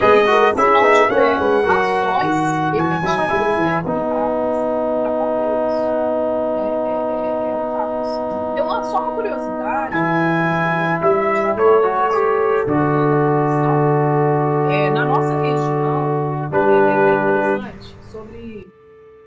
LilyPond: <<
  \new Staff \with { instrumentName = "trumpet" } { \time 4/4 \tempo 4 = 109 dis''4 e''4 fis''2~ | fis''4 gis''2 fis''4~ | fis''1~ | fis''1~ |
fis''2 gis''2 | e''4 cis''2 d''4~ | d''1~ | d''2 b'2 | }
  \new Staff \with { instrumentName = "horn" } { \time 4/4 b'8 ais'8 gis'4 cis''8 b'8 ais'4 | b'1~ | b'1~ | b'1~ |
b'1~ | b'4 a'2.~ | a'1~ | a'2 g'2 | }
  \new Staff \with { instrumentName = "trombone" } { \time 4/4 gis'8 fis'8 e'8 dis'8 cis'4 fis'4~ | fis'4. e'16 dis'16 e'4 dis'4~ | dis'1~ | dis'1~ |
dis'2 e'2~ | e'4. fis'8 g'4 fis'4~ | fis'1~ | fis'2 d'2 | }
  \new Staff \with { instrumentName = "tuba" } { \time 4/4 gis4 cis'8 b8 ais8 gis8 fis4 | dis4 e8 fis8 gis8 e8 b4~ | b1~ | b1~ |
b2 e2 | g4 a2 d4~ | d1~ | d2 g2 | }
>>